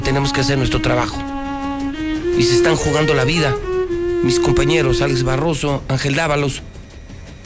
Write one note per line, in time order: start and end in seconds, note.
0.00 0.54 C#4
0.54 1.09 D#4
1.12 1.93 C#4
1.93 2.21 D#4
2.22 2.78 F4
2.78 3.33 A#4
3.34 3.62 G#4
3.63 3.87 F#4
3.87 5.54 F4